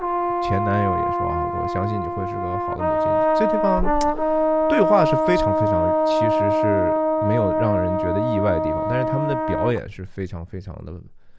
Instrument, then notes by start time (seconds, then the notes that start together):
trombone
0.00 F4
2.78 D#4
3.84 D4
4.16 D#4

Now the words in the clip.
前男友也说啊，我相信你会是个好的母亲。这地方对话是非常非常，其实是没有让人觉得意外的地方，但是他们的表演是非常非常的。